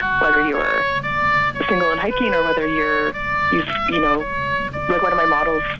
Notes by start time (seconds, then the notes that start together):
0.00 F#4
0.52 C#5
1.02 D5
1.53 C#5
2.09 B4
2.61 C#5
3.13 D5
3.67 E5
3.91 D5
4.19 C#5
4.72 D5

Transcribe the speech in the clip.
whether you're single and hiking or whether you're you've you know like one of my models